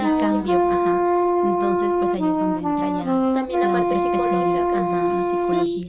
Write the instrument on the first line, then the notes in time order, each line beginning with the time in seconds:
saxophone
0.00 D#4
0.43 F4
2.17 D#4
2.60 D4
3.02 C4
3.47 F4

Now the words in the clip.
el cambio, ajá. Entonces, pues ahí es donde entra ya también la, parte psicológica, ajá, la psicología.